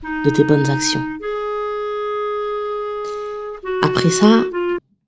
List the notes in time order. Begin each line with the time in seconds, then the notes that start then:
0.02 D#4
1.19 G#4
3.63 F#4
4.51 F4